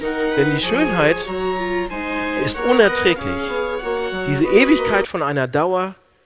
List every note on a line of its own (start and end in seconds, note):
0.00 0.62 D#3
0.00 0.63 D#4
0.00 0.31 A#4
0.00 0.61 F#5
0.31 0.62 B4
0.61 1.25 F3
0.61 1.25 G#4
0.61 1.88 C#5
0.61 1.24 G#5
1.25 1.90 F#3
1.25 1.57 F#4
1.25 1.89 A#5
1.58 1.90 F4
1.89 2.54 G#3
1.89 2.53 D#4
1.89 2.52 C5
1.89 2.53 G#5
2.53 2.86 A#3
2.53 3.17 A#4
2.53 2.83 C#5
2.53 3.15 F#5
2.83 3.17 B3
2.83 3.15 D#5
3.15 3.47 C#4
3.15 3.80 G#4
3.15 4.41 C#5
3.15 3.77 F5
3.47 3.79 B3
3.77 4.11 A#3
3.77 5.05 F#4
3.77 4.41 F#5
4.11 4.42 F#3
4.41 4.74 B3
4.41 5.04 B4
4.41 5.05 D#5
4.77 5.05 A#3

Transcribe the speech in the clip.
denn die Schönheit ist unerträglich. Diese Ewigkeit von einer Dauer,